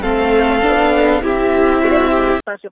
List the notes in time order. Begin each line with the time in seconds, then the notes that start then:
0.00 A3 C4 A4 F5
0.62 B3 D4
1.22 C4 E4 G4 E5
1.82 F#4
2.10 G4